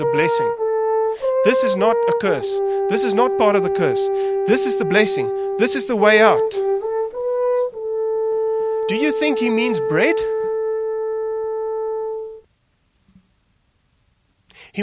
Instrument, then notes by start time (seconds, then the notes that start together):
horn
0.00 A#4
0.57 A4
1.20 C5
1.77 A#4
2.24 G#4
2.38 G4
5.95 A4
6.53 G4
6.80 A4
7.13 B4
7.72 A4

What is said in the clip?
a blessing. This is not a curse. This is not part of the curse. This is the blessing. This is the way out. Do you think he means bread? He